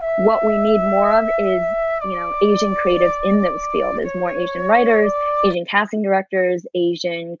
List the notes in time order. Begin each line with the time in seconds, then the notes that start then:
0.00 E5
2.00 D5
4.03 C#5
5.02 D5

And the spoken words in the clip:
what we need more of is you know asian creatives in those fields there's more asian writers asian casting directors asian